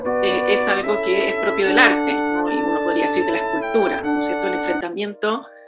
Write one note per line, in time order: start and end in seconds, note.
0.00 0.82 B3
0.00 0.84 F#4
0.00 0.80 B4
0.00 0.82 D5
0.82 1.62 C#4
0.82 1.64 E4
0.82 4.81 A4
0.82 1.62 E5
1.64 3.24 D4
1.64 3.22 D4
1.64 2.44 F#5
2.46 3.62 A5
3.22 4.02 C#4
3.22 4.03 E4
3.62 4.02 G5
4.03 4.81 D4
4.03 4.81 F#5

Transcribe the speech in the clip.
eh, es algo que es propio del arte, ¿no? y uno podría decir de la escultura, ¿no es cierto? El enfrentamiento